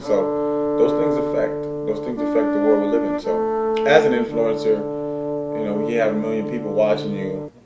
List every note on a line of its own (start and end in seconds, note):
0.00 2.13 D3
2.15 3.22 D4
3.22 4.27 A3
4.27 7.49 D3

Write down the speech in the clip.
So those things affect those things affect the world we live in. So as an influencer, you know, you have a million people watching you